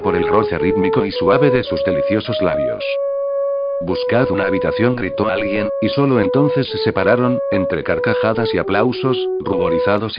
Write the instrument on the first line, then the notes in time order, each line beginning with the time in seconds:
horn
0.00 G#4
0.56 A4
1.12 B4
1.64 C#5
2.24 D#5
2.77 C#5
3.87 B4
5.02 C#5
6.10 B4
6.67 A4
6.93 B4
7.20 C#5
7.80 B4
8.31 A4
8.61 G4
8.90 F#4
9.44 B4